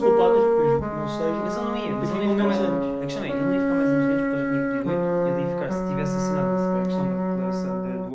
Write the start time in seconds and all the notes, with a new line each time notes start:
0.00 A#3
0.80 G#3
2.40 C#3
3.27 C#4
4.85 F3
5.68 F#3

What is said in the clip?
culpadas, mesmo que não sejam. Mas ele não ia, mas E ele não ia ficar mais anos. anos. A questão é, ele não ia ficar mais anos dentro porque ele já tinha cumprido 8, ele ia ficar, se tivesse assinado a questão da declaração da- do